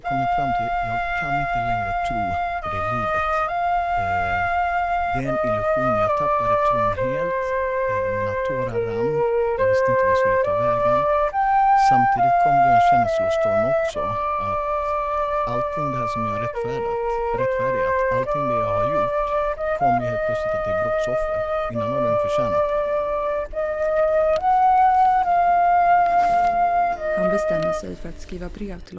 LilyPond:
\new Staff \with { instrumentName = "flute" } { \time 4/4 \tempo 4 = 69 f''2. dis''4 | f''2 dis''4 d''4 | c''2 ais'4 c''4 | d''4 g''4 f''4 e''4 |
d''2. ais'4 | c''4 d''4. dis''16 f''16 dis''4~ | dis''4 d''2 dis''4 | fis''4 f''2 dis''4 | }